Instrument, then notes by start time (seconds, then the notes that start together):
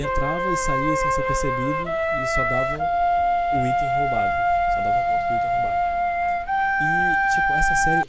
flute
0.03 C5
1.85 E5
2.77 F5
6.46 G5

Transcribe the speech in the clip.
entrava e saía sem ser percebido e só davam o item roubado. Só davam conta do item roubado. E, tipo, essa série,